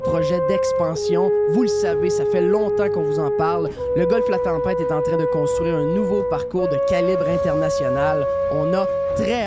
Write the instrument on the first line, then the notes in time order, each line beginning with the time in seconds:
horn
0.00 C5
0.92 G#4
3.76 B4
6.55 C#5